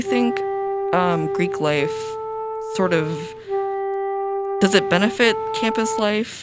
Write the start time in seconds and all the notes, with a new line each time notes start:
0.00 G4
1.71 A4
3.43 G4
5.20 A4